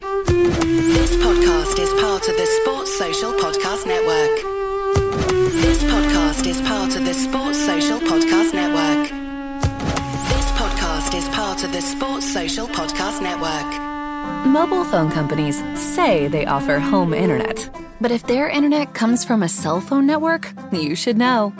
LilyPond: \new Staff \with { instrumentName = "viola" } { \time 4/4 \tempo 4 = 109 g'8 f'8 e'4 f'4 g'4 | a'4 g'2 a'4 | g'4. fis'8 e'8 d'4 c'8~ | c'4. d'4 e'4 d'8~ |
d'8 cis'2.~ cis'8~ | cis'2. d'4~ | d'1~ | d'2 cis'4 a4 | }